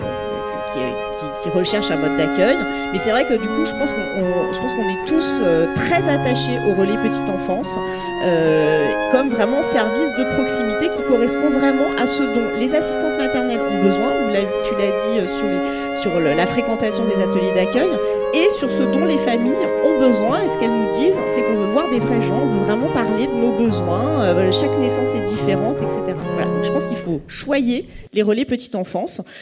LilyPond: <<
  \new Staff \with { instrumentName = "violin" } { \time 4/4 \tempo 4 = 71 dis''2 f''2 | fis''4 a''4 gis''2~ | gis''4 ais''4 gis''4 fis''4~ | fis''4 f''2 fis''4 |
f''4 dis''4 f''2 | dis''4. cis''4. c''4 | ais'4 c''8 cis''8 ais'2 | gis'2. cis''4 | }
  \new Staff \with { instrumentName = "horn" } { \time 4/4 c''2 cis''2~ | cis''1~ | cis''2 c''4 cis''4 | dis''4 cis''2 dis''4 |
cis''4 c''4 cis''2~ | cis''4 c''4 ais'4 gis'4 | g'4 gis'2 g'4 | dis'2 f'8 fis'8 gis'4 | }
  \new Staff \with { instrumentName = "horn" } { \time 4/4 gis'1 | cis'4 fis'2 f'4~ | f'4 fis'8 f'8 dis'4 ais'4 | gis'1~ |
gis'2. cis'4 | ais'4 gis'4 dis'2~ | dis'2 f'4 dis'8 cis'8 | c'2 cis'4 gis4 | }
  \new Staff \with { instrumentName = "double bass" } { \time 4/4 gis2 cis'4. b8 | a8 gis8 fis4 cis'4 cis4 | cis'4 fis4 gis4 ais4 | c'4 cis'2 c'4 |
cis'4 gis4 cis'4 ais4 | g4 gis4 g4 gis4 | dis4 gis4 cis4 dis4 | gis,2 cis8 dis8 f4 | }
>>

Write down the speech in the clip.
qui, recherchent un mode d'accueil. Mais c'est vrai que du coup je pense qu'on est tous très attachés au relais petite enfance comme vraiment service de proximité qui correspond vraiment à ce dont les assistantes maternelles ont besoin. Tu l'as dit sur sur la fréquentation des ateliers d'accueil et sur ce dont les familles ont besoin. Et ce qu'elles nous disent, c'est qu'on veut voir des vrais gens, on veut vraiment parler de nos besoins. Euh, chaque naissance est différente, etc. Voilà. Donc je pense qu'il faut choyer les relais petite enfance.